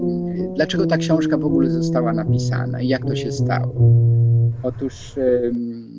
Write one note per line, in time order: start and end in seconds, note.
0.00 0.37 F3
0.37 0.74 F#3
0.74 1.09 E3
1.09 1.47 D#3
1.48 2.24 E3
2.26 3.02 B2
3.03 3.38 C#3
3.38 3.76 B2
3.78 4.54 A#2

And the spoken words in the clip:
dlaczego ta książka w ogóle została napisana i jak to się stało. Otóż